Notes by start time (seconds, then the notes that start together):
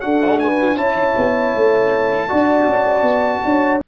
0.00 D4 F#4 A4 F#5
0.38 B4 G#5
0.76 C#4 E4 C#5 A5
1.16 B3
1.55 A3
2.28 D4 F#4 D5
2.67 C#4
3.02 B3
3.43 D4 C#5